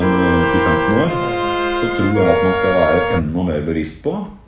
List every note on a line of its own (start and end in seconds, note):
0.00 1.04 A#3
0.00 1.05 E4
0.00 1.06 G4
0.00 1.07 C5
1.04 2.11 G#3
1.04 2.14 F4
1.04 2.14 C5
1.04 3.21 F5
2.13 3.21 A#3
2.13 3.22 A#4
2.13 3.21 C#5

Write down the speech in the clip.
en eh, 10-15 år, så tror jeg at man skal være enda mer bevisst på